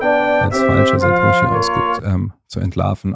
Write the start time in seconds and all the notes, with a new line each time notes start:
0.00 B3 D4 D5 G5
0.50 C4 G4 C5 E5
1.00 F3 F4 F5
1.50 A#3 A#4 C#5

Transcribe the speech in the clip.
als falscher Satoshi ausgibt, ähm, zu entlarven.